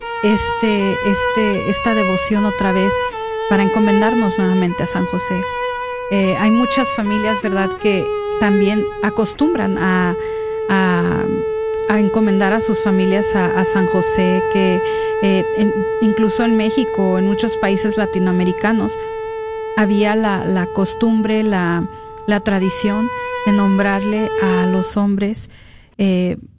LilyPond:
\new Staff \with { instrumentName = "violin" } { \time 4/4 \tempo 4 = 77 ais'4 b'4 cis''4 b'4 | a'2 b'2 | cis''4 b'8 fis'8 gis'2 | a'1~ |
a'1~ | a'1~ | a'1~ | a'4 b'2 a'4 | }